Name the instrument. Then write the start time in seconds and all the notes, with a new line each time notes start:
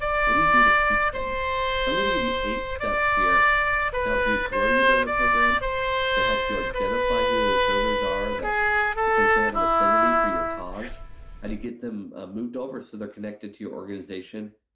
oboe
0.00 D5
1.13 C5
2.79 D5
3.93 B4
4.51 C5
5.06 D5
5.61 C5
6.73 B4
8.42 G#4
8.96 A4
9.53 E4